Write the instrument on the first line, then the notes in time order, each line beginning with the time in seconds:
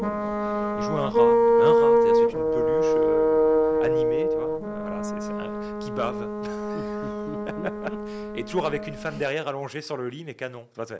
bassoon
0.00 G#3
1.12 A#3
2.32 D#3
4.59 G#3